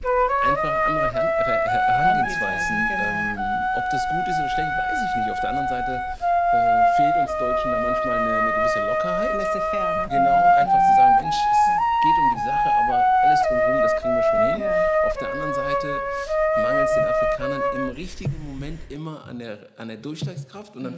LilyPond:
\new Staff \with { instrumentName = "flute" } { \time 4/4 \tempo 4 = 107 b'8 cis''8 dis''4 e''4 fis''4 | gis''2 fis''2~ | fis''2. f''4~ | f''4 dis''2.~ |
dis''2 f''4 g''4 | gis''4 ais''4 gis''4 fis''4 | dis''4 e''4 dis''4 cis''4~ | cis''4 dis''2 cis''4 | }